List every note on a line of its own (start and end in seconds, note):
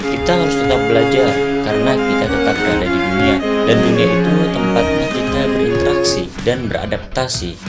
0.00 1.71 C#3
0.00 1.70 C#4
0.00 2.26 G#4
0.00 1.67 F5
1.67 2.27 G#3
1.67 2.26 C4
1.67 1.95 D#5
1.97 2.25 F5
2.25 2.54 A#3
2.25 2.55 A#3
2.25 2.55 C#4
2.25 2.82 F#5
2.56 2.84 G#3
2.56 2.85 C4
2.56 2.84 D#4
2.84 3.42 C#4
2.84 3.12 F4
2.84 3.39 F5
3.12 3.40 F#4
3.39 3.67 G#3
3.39 3.95 C4
3.39 4.55 G#4
3.39 3.93 D#5
3.67 3.95 F#3
3.93 4.53 F3
3.93 5.09 C#4
3.93 4.22 C#5
4.24 5.65 D#5
4.53 4.81 F#3
4.53 5.11 A#4
4.81 5.10 D#3
5.10 5.66 G#3
5.10 5.67 C4
5.10 6.25 G#4
5.67 6.23 C#3
5.67 6.24 F4
5.67 6.25 C#5